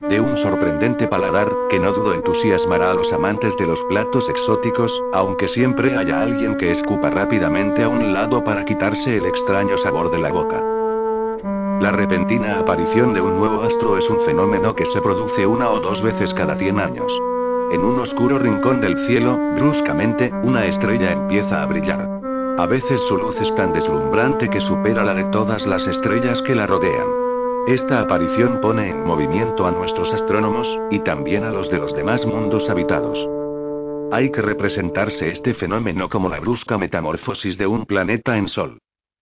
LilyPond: \new Staff \with { instrumentName = "bassoon" } { \time 4/4 \tempo 4 = 54 d'4 b4 ais4 b4~ | b4 cis'4 d'2~ | d'16 b4 a4 g4 a8.~ | a16 ais4 b4 fis4 b8.~ |
b16 cis'4 d'4 g4.~ g16 | c'8 b8 a4 g4 c'4 | b4 c'4 a2 | d1 | }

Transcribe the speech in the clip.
de un sorprendente paladar, que no dudo entusiasmará a los amantes de los platos exóticos, aunque siempre haya alguien que escupa rápidamente a un lado para quitarse el extraño sabor de la boca. La repentina aparición de un nuevo astro es un fenómeno que se produce una o dos veces cada 100 años. En un oscuro rincón del cielo, bruscamente, una estrella empieza a brillar. A veces su luz es tan deslumbrante que supera la de todas las estrellas que la rodean. Esta aparición pone en movimiento a nuestros astrónomos, y también a los de los demás mundos habitados. Hay que representarse este fenómeno como la brusca metamorfosis de un planeta en Sol.